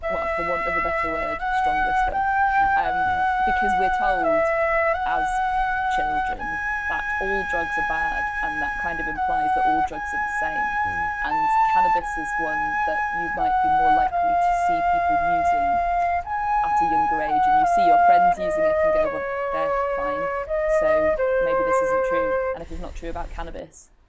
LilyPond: \new Staff \with { instrumentName = "flute" } { \time 4/4 \tempo 4 = 85 e''2 fis''4 g''4 | fis''2 e''4 fis''4~ | fis''4 gis''2.~ | gis''4 fis''4 gis''2 |
a''4 gis''2 fis''4 | f''2. gis''4~ | gis''8 fis''8 f''4 dis''4 cis''4~ | cis''4 dis''4 c''2 | }